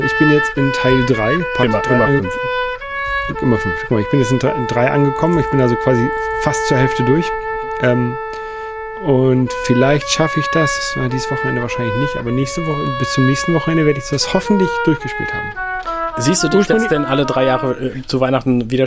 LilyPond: \new Staff \with { instrumentName = "oboe" } { \time 4/4 \tempo 4 = 108 a'4 b'4 cis''8 b'8 a'4 | b'4 cis''4 a'4 b'4 | a'1~ | a'1~ |
a'4 b'4 cis''2 | a'4 b'4 cis''2~ | cis''4. b'8 ais'4 gis'4 | fis'8 e'8 dis'8 f'8 fis'8 e'8 dis'4 | }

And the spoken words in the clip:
ich bin jetzt in Teil drei. Part immer, drei immer fünf. Immer fünf. Guck mal, ich bin jetzt in drei, in drei angekommen. Ich bin also quasi fast zur Hälfte durch. Mhm. Ähm, und vielleicht schaffe ich das, das dieses Wochenende wahrscheinlich nicht, aber nächste Woche, bis zum nächsten Wochenende werde ich das hoffentlich durchgespielt haben. Siehst du dich jetzt denn alle drei Jahre äh, zu Weihnachten wieder